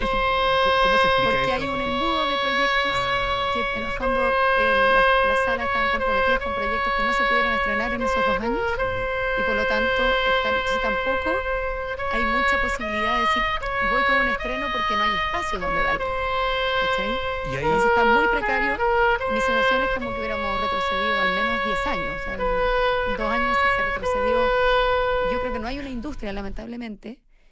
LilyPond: \new Staff \with { instrumentName = "oboe" } { \time 4/4 \tempo 4 = 75 c''2 cis''2~ | cis''4 c''2 cis''8 c''8 | cis''2 c''8 ais'8 c''4~ | c''2. cis''4 |
dis''4 cis''4 dis''4. cis''8 | c''2 ais'4 gis'8 ais'8 | c''4 cis''2. | b'4 cis''4 b'2 | }